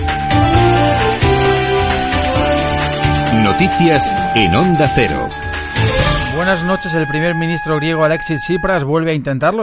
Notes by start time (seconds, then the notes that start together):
0.00 G5
1.20 F#5
2.94 G5
5.29 G#5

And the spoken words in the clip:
Noticias en Onda Cero. Buenas noches. El primer ministro griego Alexis Tsipras vuelve a intentarlo.